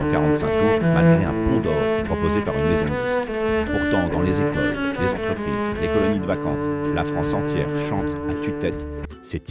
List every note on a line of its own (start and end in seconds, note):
0.00 0.41 D3
0.41 0.81 A3
0.81 1.22 E3
1.24 1.63 A2
1.63 2.05 A3
2.07 2.46 G#3
2.46 2.87 A3
2.88 3.27 B3
3.27 3.66 A3
3.66 4.08 D4
4.14 4.54 D3
4.54 4.74 D4
4.74 4.95 C#4
4.95 5.15 B3
5.16 5.36 A3
5.36 5.75 G#3
5.75 6.16 A3
6.16 9.03 D3